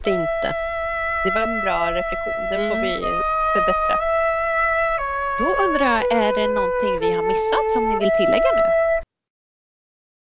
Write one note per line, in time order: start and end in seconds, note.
0.04 3.01 E5
3.01 4.00 D#5
4.00 4.97 E5
4.97 5.97 C#5
5.99 6.99 B4
7.00 8.00 A4
8.00 9.00 E5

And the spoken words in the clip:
det inte. Det var en bra reflektion, det får mm. vi förbättra. Då undrar jag, är det någonting vi har missat som ni vill tillägga nu?